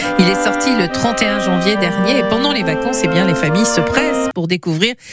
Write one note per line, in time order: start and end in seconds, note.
0.00 0.87 B3
0.00 0.87 D4
0.00 3.02 G4
0.00 0.86 F5
0.88 1.74 C4
0.88 1.73 C4
0.88 1.73 D#5
1.73 2.58 G3
1.73 2.58 A#3
1.73 2.59 D5
2.58 3.44 A3
2.58 3.44 C4
2.58 3.46 C5
3.04 4.31 F4
3.45 4.31 A#3
3.45 3.90 A#3
3.45 3.90 D5
3.90 4.31 C4
3.90 4.31 D#5